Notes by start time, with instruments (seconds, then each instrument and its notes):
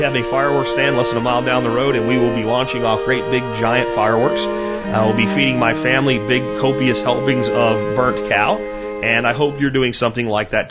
0.00 cello A#3, viola F4, violin A#4 D5
1.21 cello C4, viola D#4, violin D#5
1.83 viola F4, violin A4
2.43 cello A#3, viola G4, violin A#4
3.64 viola F4, violin D5
4.21 cello G#3
4.80 cello G3, viola D#4, violin D#5
5.44 cello D#3
6.04 cello G#3, violin G#4 C5